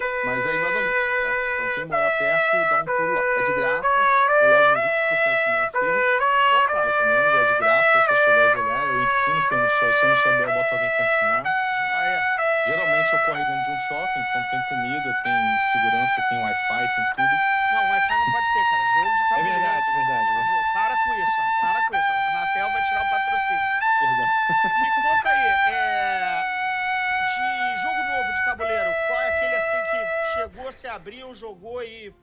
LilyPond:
\new Staff \with { instrumentName = "trumpet" } { \time 4/4 \tempo 4 = 63 b'2 e''4 b'4 | cis''8 d''8 e''4 b'8 cis''8 d''4 | e''8 d''8 cis''4 d''4 e''4 | fis''4 e''4 fis''2 |
g''4 fis''4 g''4 ais''4 | a''2. g''4~ | g''4 a''4. g''8 fis''4~ | fis''2 e''2 | }